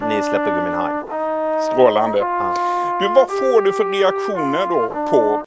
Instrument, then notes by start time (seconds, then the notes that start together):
trombone
0.00 D4
1.10 D#4
2.19 F4
3.28 G4
4.34 F4
4.93 D4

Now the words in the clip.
ni släpper Gui Minhai. Strålande. Ja. Du, vad får du för reaktioner då på